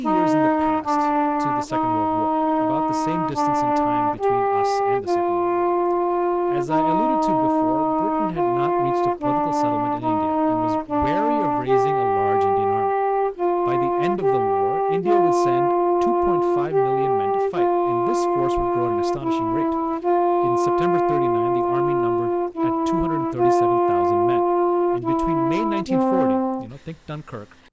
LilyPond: \new Staff \with { instrumentName = "saxophone" } { \time 4/4 \tempo 4 = 72 dis'4 d'4 dis'2 | d'4 g'4 f'2 | dis'2 f'4 d'4 | dis'4 d'4 g'2 |
f'4 g'4 f'2 | g'4 f'2 e'4 | f'2. e'4 | f'2 e'4 c'4 | }